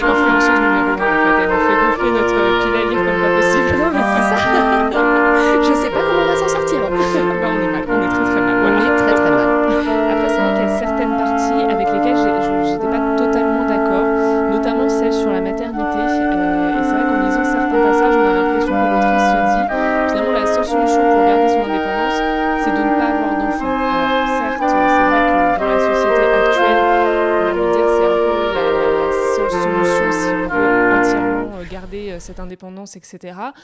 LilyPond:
<<
  \new Staff \with { instrumentName = "flute" } { \time 4/4 \tempo 4 = 61 ais'4. c''8 d''4 c''4 | dis''4 d''4 c''2 | ais'4 d''4 e''4~ e''16 f''8.~ | f''4 e''2. |
fis''2. f''4 | dis''4 f''4 g''2 | gis''4 g''8 f''8 dis''4 f''8 dis''8 | d''4 c''2 ais'4 | }
  \new Staff \with { instrumentName = "oboe" } { \time 4/4 f'4 g'8 a'8 ais'4 a'4 | g'4 f'8 ais'4. a'4 | f'2 ais'4 a'4~ | a'1~ |
a'2 ais'4 b'4 | g'8 dis'8 ais'2. | c''4 d''4 c''2 | ais'2 a'4 f'4 | }
  \new Staff \with { instrumentName = "clarinet" } { \time 4/4 d'4 dis'4 f'2 | ais8 c'8 d'4 g'4 f'8 dis'8 | d'2. cis'4 | d'4 cis'2. |
d'1 | dis'8 gis'8 d'4 dis'2~ | dis'4 d'4 g'4 f'4~ | f'4 g'4 f'8 dis'8 d'4 | }
  \new Staff \with { instrumentName = "bassoon" } { \time 4/4 ais4 dis4 ais,4 f4 | g8 a8 ais4 e4 f4 | ais,4 ais4 a8 g8 a4 | d4 a2. |
d'4 c'4 ais4 g4 | c'4 ais4 dis'4 d'4 | c'4 b4 c'8 ais8 a4 | ais4 dis4 f4 ais,4 | }
>>